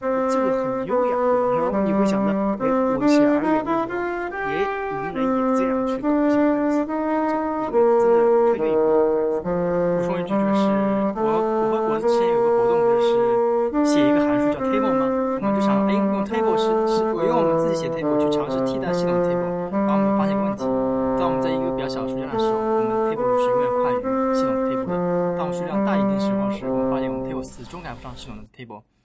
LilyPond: \new Staff \with { instrumentName = "bassoon" } { \time 4/4 \tempo 4 = 70 c'4 b4 g4 c'8 d'8 | dis'16 e'16 f'8 g'4 c'4 d'4 | dis'4 ais4 dis4 f4 | g4 a4 ais2 |
d'4 c'4 g4 a4 | e4 d8 c8 f4 g4 | c2 a4 b4 | c'4 f4 g4 c4 | }